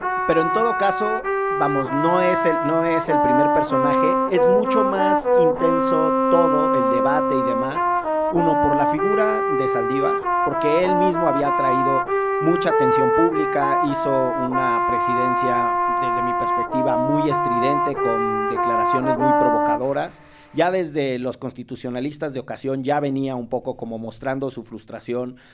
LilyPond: \new Staff \with { instrumentName = "trombone" } { \time 4/4 \tempo 4 = 97 fis'2 g'4 e'4~ | e'4 d'4 c'4 b8 c'8 | d'8 b8 c'2.~ | c'8 f'8 dis'8 d'4 g'4.~ |
g'8 f'8 e'8 d'8 e'8 f'4 g'8~ | g'8 a'4 g'8 f'8 e'4 f'8~ | f'2. dis'4 | f'4 g'4 f'8. dis'16 d'4 | }